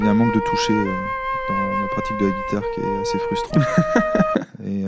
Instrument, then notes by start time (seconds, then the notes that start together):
flute
0.00 A#4
0.84 C5
2.59 A#4
3.49 D#5